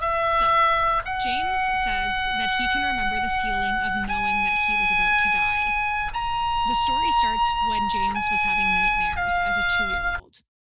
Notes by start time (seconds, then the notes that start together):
0.00 E5
1.04 F#5
4.08 G#5
6.13 A#5
8.14 G#5
9.16 F5